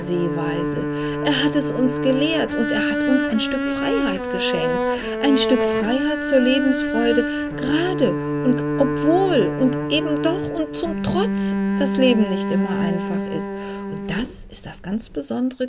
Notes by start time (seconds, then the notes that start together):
0.00 D3
2.48 D4
3.33 C#4
4.16 B3
5.01 A3
5.84 D4
7.50 D3
10.84 G3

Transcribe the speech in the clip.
Sehweise. Er hat es uns gelehrt und er hat uns ein Stück Freiheit geschenkt. Ein Stück Freiheit zur Lebensfreude, gerade und obwohl und eben doch und zum Trotz das Leben nicht immer einfach ist. Und das ist das ganz besondere